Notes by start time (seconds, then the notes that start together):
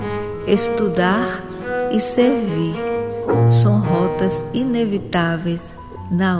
0.00 G#3
0.53 A#3
1.08 F#3
1.62 B3
2.20 A#3
2.46 G#3
2.74 A#3
3.31 A#2
3.85 D#3